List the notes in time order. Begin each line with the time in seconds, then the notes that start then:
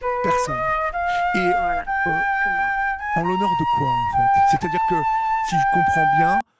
0.01 B4
0.46 D#5
0.92 F5
1.85 G5
2.99 G#5
3.22 A#5
4.12 G5
4.60 A5
5.50 G5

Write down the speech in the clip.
Personne. Et Voilà, euh, que moi. En l'honneur de quoi, en fait? C'est-à-dire que, si je comprends bien,